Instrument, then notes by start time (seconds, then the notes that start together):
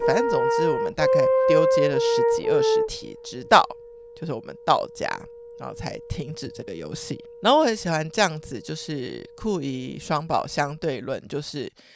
horn
0.00 A#4
0.98 C5
1.93 A#4
2.43 A4
2.89 A#4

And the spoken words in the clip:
反正总之，我们大概丢接了十几二十题，直到就是我们到家，然后才停止这个游戏。然后我很喜欢这样子，就是酷姨双宝相对论，就是